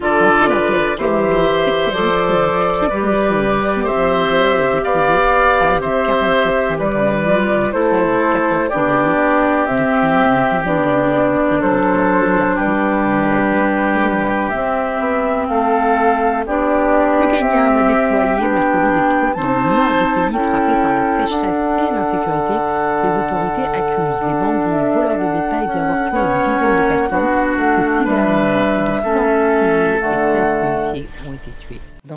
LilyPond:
<<
  \new Staff \with { instrumentName = "flute" } { \time 4/4 \tempo 4 = 62 d''4 e''4 d''2 | e''4 f''4 e''4 d''4 | c''4 d''4 e''4 d''4 | c''4 b'2 e''4 |
f''4 d''4 e''4 g''4 | a''4 g''4 fis''2~ | fis''4. e''8 fis''2~ | fis''4 e''2 fis''4 | }
  \new Staff \with { instrumentName = "oboe" } { \time 4/4 a'8 b'8 c''2 b'4 | c''4 d''4 c''4 b'4 | a'4 g'2. | a'4 g'2. |
a'4 g'2. | c''4 a'2.~ | a'2. cis''4 | fis'4 b'4 a'2 | }
  \new Staff \with { instrumentName = "clarinet" } { \time 4/4 f'4 g'4 a'4 g'4~ | g'2.~ g'8 f'8 | e'4 d'4 c'4 d'4~ | d'2. c'4~ |
c'4 d'4 c'4 d'4 | dis'4 e'4 d'2~ | d'2. cis'4 | d'2 cis'4 a4 | }
  \new Staff \with { instrumentName = "bassoon" } { \time 4/4 d4 e4 f4 g4 | c'4 b4 c'4 g4 | a4 b4 c'4 b4 | fis4 g2 c'8 b8 |
a4 b4 c'4 b4 | c'4 cis'4 d'4 d4~ | d4 d'4. cis'8 b8 ais8 | b8 a8 g4 a4 d4 | }
>>